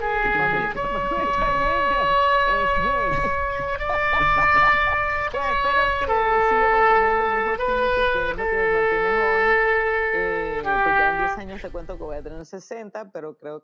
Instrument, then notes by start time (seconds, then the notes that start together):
oboe
0.00 G#4
0.75 C#5
3.78 D5
5.32 C#5
6.08 A4
7.58 B4
8.37 A4
10.63 G4